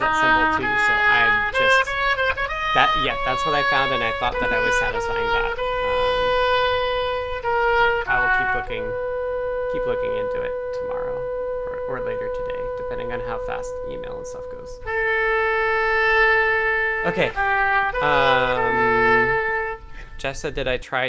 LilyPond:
\new Staff \with { instrumentName = "oboe" } { \time 4/4 \tempo 4 = 97 dis'4 gis'4. c''8 cis''8 c''16 cis''16 | dis''4 cis''2 b'4 | ais'4 b'2. | ais'4 fis'4 b'2~ |
b'1~ | b'1 | a'1 | g'4 b'4 a'2 | }